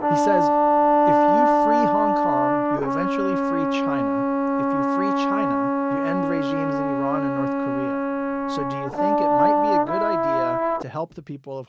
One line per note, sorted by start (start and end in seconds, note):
0.00 2.81 D4
2.83 8.93 C#4
8.93 9.86 D4
9.86 10.80 E4